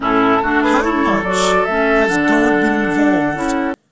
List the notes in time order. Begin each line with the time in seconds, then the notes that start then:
0.00 A2 C#4 E4 A4
0.42 A3 D4 F#4
0.62 G#4 B4
0.81 E4 A4 C#5
1.05 G3
1.22 F#3 F#4 D5
1.64 A3 C#4 E5
2.08 D3 D4 F#5
2.94 D4
3.34 C#4 E4